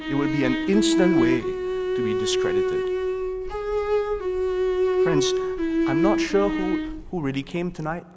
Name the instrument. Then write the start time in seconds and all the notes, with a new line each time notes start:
viola
0.00 D#4
0.72 E4
1.39 F#4
3.50 G#4
4.20 F#4
5.58 E4
6.29 D#4